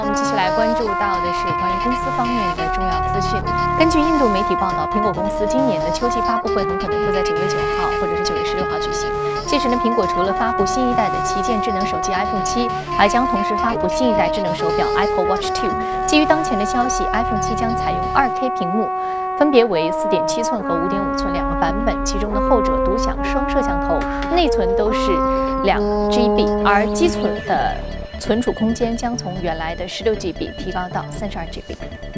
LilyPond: \new Staff \with { instrumentName = "trombone" } { \time 4/4 \tempo 4 = 70 cis'8 dis'8 f'2 fis'4 | f'2 dis'4 f'8 g'8 | gis'2. f'4 | fis'2. f'4 |
dis'4 gis'4 fis'2~ | fis'2. dis'4 | cis'2 c'4 cis'4~ | cis'8 ais8 c'4 gis2 | }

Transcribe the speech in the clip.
我们继续来关注到的是关于公司方面的重要资讯。根据印度媒体报道，苹果公司今年的秋季发布会很可能会在九月九号或者是九月十六号举行。届时呢，苹果除了发布新一代的旗舰智能手机 iPhone 七，还将同时发布新一代智能手表 Apple Watch Two。基于当前的消息，iPhone 七将采用 2K 屏幕。分别为四点七寸和五点五寸两个版本，其中的后者独享双摄像头，内存都是两 GB，而基础的 存储空间将从原来的十六 GB 提高到三十二 GB。